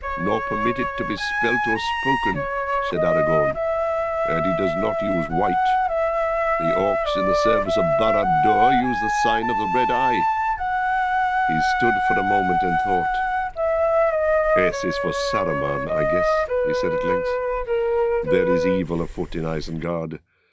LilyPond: \new Staff \with { instrumentName = "flute" } { \time 4/4 \tempo 4 = 102 cis''2 gis''4 ais''4 | cis''4 dis''4 e''2~ | e''4 fis''4 e''2 | d''4 e''4 fis''4 gis''4 |
a''2 fis''2~ | fis''2. e''4 | dis''4 cis''2 dis''4 | b'2 ais'4 b'4 | }